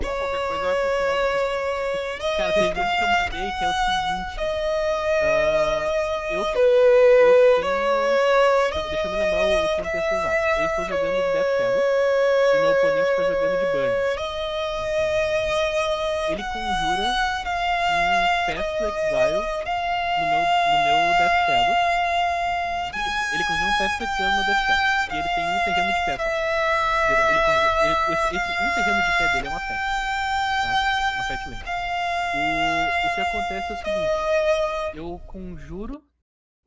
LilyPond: \new Staff \with { instrumentName = "violin" } { \time 4/4 \tempo 4 = 55 cis''2 dis''8 f''8 fis''4 | dis''2 b'4 cis''4 | dis''4 e''4 cis''2~ | cis''4 dis''2 fis''4 |
f''4 dis''4 f''2~ | f''4 gis''4 g''4 f''4 | e''2 f''4 g''4~ | g''4 f''2 dis''4 | }